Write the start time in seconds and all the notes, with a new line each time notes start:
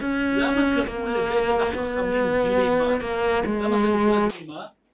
0.00 C#4
0.87 A#3
1.74 B3
3.00 A#3
3.45 G#3